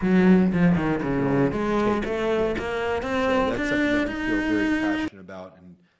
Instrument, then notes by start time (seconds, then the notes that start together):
cello
0.01 F#3
0.52 F3
0.76 D#3
1.02 C#3
1.51 G#3
2.04 A3
2.58 A#3
3.02 C4
3.56 D4
4.07 D#4